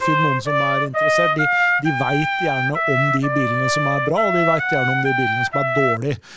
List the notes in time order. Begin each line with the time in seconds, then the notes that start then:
0.00 C5
0.45 D5
0.93 D#5
1.37 F5
1.84 G5
2.74 E5
3.22 D5
4.16 E5
4.58 F#5
5.05 G5
5.52 E5